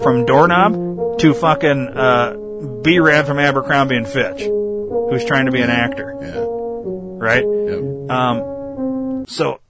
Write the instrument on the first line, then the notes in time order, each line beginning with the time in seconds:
tuba
0.00 A#3
0.49 F3
0.97 A#3
1.43 C#4
1.95 G#3
2.94 C#4
4.38 G#3
4.90 A#3
5.38 C4
5.84 C#4
6.34 A#3
6.83 F#3
7.32 G#3
7.80 C#3
8.29 C#4
8.76 C4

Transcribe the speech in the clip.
from doorknob to fucking uh, B-Rad from Abercrombie and Fitch, who's trying to be an actor, Yeah. right? Yep. Um, so